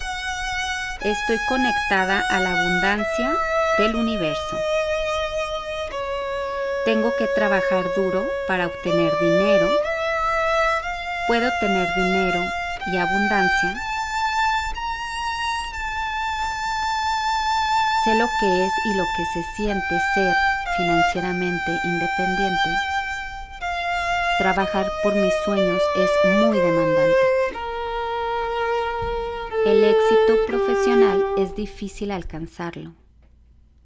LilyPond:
\new Staff \with { instrumentName = "violin" } { \time 4/4 \tempo 4 = 61 fis''4 gis''4 fis''4 e''4 | dis''2 cis''2~ | cis''4 d''4 e''4 f''4~ | f''4 g''4 a''4 ais''4 |
a''1 | g''4 f''8 g''2~ g''8 | f''4 dis''4 d''4 c''4 | ais'2 a'4 g'4 | }